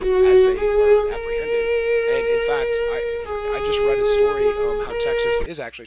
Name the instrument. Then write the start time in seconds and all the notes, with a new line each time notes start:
viola
0.01 F#4
0.57 G#4
1.11 A#4
3.25 G#4
4.89 A#4